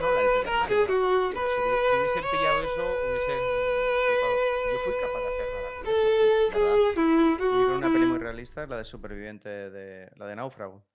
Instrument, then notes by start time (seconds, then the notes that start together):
violin
0.00 B4
0.45 A#4
0.68 G#4
0.88 F#4
1.35 B4
2.22 C#5
2.63 B4
5.85 A4
6.53 G#4
6.96 E4
7.39 F#4
7.82 E4